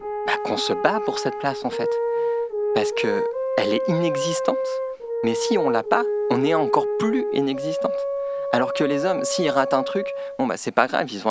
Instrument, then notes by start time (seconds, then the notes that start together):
horn
0.00 G#4
1.68 A#4
2.50 G#4
2.91 A#4
3.32 C5
5.00 A#4
5.83 G#4
7.51 C#5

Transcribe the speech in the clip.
bah, qu'on se bat pour cette place, en fait. Parce que elle est inexistante. Mais si on l'a pas, on est encore plus inexistante. Alors que les hommes, s'ils ratent un truc, bon bah c'est pas grave, ils ont